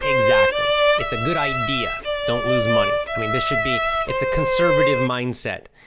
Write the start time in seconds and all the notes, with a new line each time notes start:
0.01 C5
0.51 D5
0.98 E5
2.04 D5
3.06 E5
4.07 C5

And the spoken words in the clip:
Exactly. It's a good idea. Don't lose money. I mean, this should be, it's a conservative mindset.